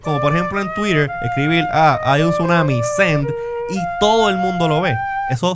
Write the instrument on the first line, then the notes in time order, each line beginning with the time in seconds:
flute
0.03 D5
0.52 D#5
1.06 F5
1.88 D#5
2.16 D5
2.42 C5
2.67 D5
3.21 A#4
3.75 F5
4.82 G5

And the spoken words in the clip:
como por ejemplo en Twitter, escribir, ah, hay un tsunami, send, y todo el mundo lo ve. Eso